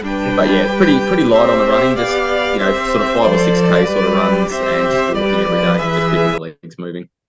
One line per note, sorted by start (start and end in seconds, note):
0.00 1.28 G3
0.00 0.66 D4
0.00 1.33 G5
0.06 1.32 B4
0.67 3.22 G4
1.31 1.95 C4
1.31 1.95 C5
1.31 1.96 E5
1.95 2.59 B3
1.95 2.58 D5
1.95 2.58 F5
2.58 3.24 C4
2.58 3.83 C5
2.58 3.21 E5
3.21 3.86 F3
3.21 3.85 A4
3.21 4.49 D5
3.83 4.50 G3
3.83 5.77 G4
3.83 4.47 B4
4.51 5.13 C4
4.51 5.14 C5
4.51 5.14 E5
5.13 5.45 G3
5.13 6.38 B4
5.13 5.78 D5
5.48 5.80 F3
5.77 6.38 E3
5.77 6.38 G#4
5.77 6.38 E5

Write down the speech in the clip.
Yeah. But yeah, it's pretty pretty light on the running. Just you know, sort of five or six K sort of runs and just walking every day, just keeping the legs moving.